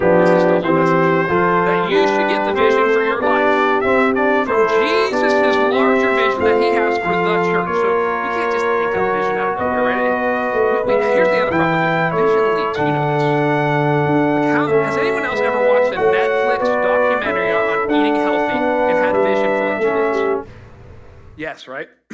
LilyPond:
<<
  \new Staff \with { instrumentName = "trumpet" } { \time 4/4 \tempo 4 = 94 g'4 c''2 b'4 | c''4 d''4 e''8 d''8 c''4 | d''4 e''4 f''2 | cis''2. dis''4~ |
dis''4 e''4 g''4 cis''4 | fis''2. e''4~ | e''4 fis''4 d''4 e''4 | fis''2 e''2 | }
  \new Staff \with { instrumentName = "horn" } { \time 4/4 d'4 g'4 a'4 g'4~ | g'8 a'8 g'2 a'4 | g'2 f'4 a'4 | ais'2. b'4~ |
b'2. a'4~ | a'1 | b'4 cis''4 b'4 a'4~ | a'4 b'2 a'8 g'8 | }
  \new Staff \with { instrumentName = "trombone" } { \time 4/4 b4 c'4 f'4 d'4 | c'4 d'4 c'8 d'8 e'4 | d'4 c'2 f'4~ | f'2 fis'2~ |
fis'4 b4 e'2 | d'2. cis'4 | b4 fis'2 e'4 | d'2. cis'4 | }
  \new Staff \with { instrumentName = "tuba" } { \time 4/4 f4 e4 f4 g4 | a4 b4 c'4 a4 | b4 c'4 a4 f4 | ais2 fis4 b4~ |
b8 a8 gis8 fis8 e4 a4 | d2 d'4 a4 | gis4 a4 b4 cis'4 | d'4 b4 g4 a4 | }
>>